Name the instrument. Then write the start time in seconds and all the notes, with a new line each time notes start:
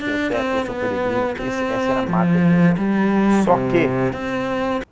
cello
0.00 D4
0.32 C4
0.66 B3
1.38 C4
2.07 F3
2.77 G3
3.48 C3
4.12 C4